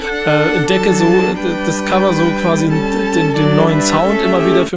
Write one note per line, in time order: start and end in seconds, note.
0.00 0.68 D4
0.00 2.69 D4
0.00 1.33 A4
0.00 0.67 F#5
0.67 1.35 F#3
0.67 1.34 A5
1.35 3.34 G3
1.35 2.68 B4
1.35 2.68 G5
2.69 3.34 C#4
2.69 3.69 A4
2.69 3.34 A5
3.34 3.67 F#3
3.34 4.01 D4
3.34 3.66 D5
3.66 4.01 G3
3.66 4.02 B4
3.66 4.66 E5
4.01 4.67 A3
4.01 4.69 C#4
4.01 4.33 A4
4.33 4.67 G4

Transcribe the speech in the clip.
äh, entdecke so äh, das Cover so quasi den, den neuen Sound immer wieder für